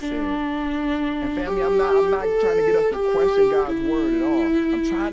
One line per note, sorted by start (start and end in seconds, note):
0.00 1.46 D4
1.46 2.20 G4
2.20 2.92 A4
2.92 3.66 G4
3.67 5.12 E4